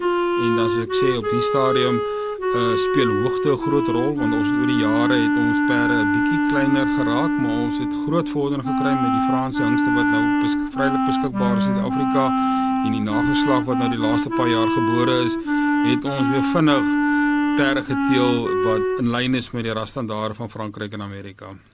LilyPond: \new Staff \with { instrumentName = "clarinet" } { \time 4/4 \tempo 4 = 101 f'4. fis'8 gis'2 | fis'2 e'4 d'4~ | d'1~ | d'2~ d'8 c'4. |
d'2 c'4 g4 | c'2 d'4 c'8 d'8 | e'2 d'4 cis'4 | d'2 cis'4 fis'4 | }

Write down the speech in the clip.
en dan soos ek sê op die stadium uh speel hoogte 'n groot rol want ons oor die jare het ons perde 'n bietjie kleiner geraak maar ons het groot vordering gekry met die Franse hingste wat nou besk vrylik beskikbaar is in Suid-Afrika en die nageslag wat nou die laaste paar jaar gebore is het ons weer vinnig perde geteel wat in lyn is met die rasstandaarde van Frankryk en Amerika.